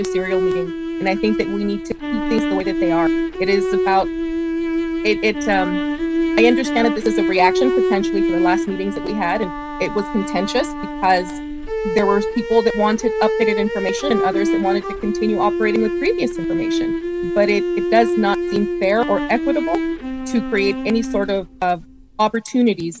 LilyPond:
\new Staff \with { instrumentName = "viola" } { \time 4/4 \tempo 4 = 90 fis'4 e'2 d'4 | e'4 fis'4 e'2 | d'4 e'4 d'8 e'8 fis'4 | e'4 d'2.~ |
d'4. a'4 ais'4 a'8~ | a'8 ais'8 g'8 e'8 f'16 g'16 f'4.~ | f'8 e'4 f'2~ f'8~ | f'8 d'8 e'4 c'2 | }